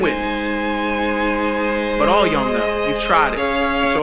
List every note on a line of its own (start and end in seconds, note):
0.00 3.34 G#3
0.00 2.00 D#4
0.00 3.36 C5
0.00 2.01 G#5
2.01 4.00 G#4
2.01 3.34 D#5
3.36 4.00 C#4
3.36 4.00 C#5
3.36 4.00 F5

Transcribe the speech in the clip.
witness. But all y'all know, you've tried it. And so